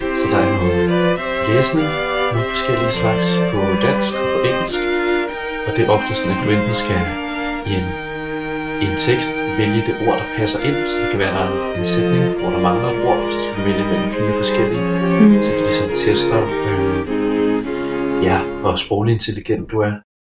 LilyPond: <<
  \new Staff \with { instrumentName = "violin" } { \time 4/4 \tempo 4 = 102 c''4. d''8 e''4 f''4 | e''4 d''2 dis''4 | f''4 g''2 f''4~ | f''4 g''2.~ |
g''2 f''4 dis''4~ | dis''4 d''2 dis''4 | c''4 cis''4 c''4 ais'4~ | ais'4 gis'4 f'2 | }
  \new Staff \with { instrumentName = "violin" } { \time 4/4 g'4 a'8 b'8 c''4 d''4 | c''2 b'4 c''4 | ais'2 c''2 | ais'1~ |
ais'1 | a'4 ais'2. | gis'4. g'8 gis'2 | g'4 dis'4 cis'2 | }
  \new Staff \with { instrumentName = "viola" } { \time 4/4 e'4 f'4 g'2~ | g'4 a'4 g'2 | f'4 dis'2. | d'4 dis'2.~ |
dis'2 f'4 g'4 | f'2. dis'4~ | dis'4 cis'4 dis'4 f'4 | dis'8 cis'8 c'4 gis2 | }
  \new Staff \with { instrumentName = "cello" } { \time 4/4 c'4 f4 c'4 b4 | c'4 f4 g4 c'4 | d'4 dis'4 c'4 gis4 | ais4 dis2.~ |
dis4 dis'4 d'4 c'4 | f4 ais4 gis4 g4 | gis8 g8 f4 dis4 cis4 | dis4 gis,4 cis2 | }
>>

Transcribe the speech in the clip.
Så der er noget læsning, nogle forskellige slags på dansk og på engelsk. Og det er ofte sådan, at du enten skal i en, i en tekst vælge det ord, der passer ind. Så det kan være, at der er en, en sætning, hvor der mangler et ord, så skal du vælge mellem fire forskellige. Mm. Så de ligesom tester, øhm, ja, hvor sproglig intelligent du er.